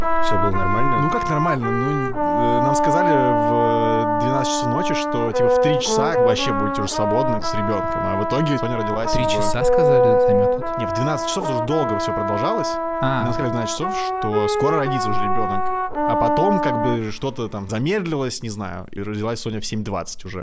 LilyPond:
\new Staff \with { instrumentName = "trombone" } { \time 4/4 \tempo 4 = 113 e'4 f'2 g'4 | d'1~ | d'2 b4 a8 b8 | cis'4 dis'4 e'2~ |
e'4 dis'4 b2 | e'4. dis'8 e'2~ | e'2 fis'4 gis'4 | fis'2 d'2 | }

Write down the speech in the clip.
Все было нормально? Ну, как нормально? Ну, э, нам сказали в 12 часов ночи, что, типа, в 3 часа вообще будете уже свободны с ребенком, а в итоге Соня родилась Три в- часа, сказали, займет это. Не, в 12 часов уже долго все продолжалось. А. Нам сказали в 12 часов, что скоро родится уже ребенок. А потом как бы что-то там замедлилось, не знаю, и родилась Соня в 7.20 уже.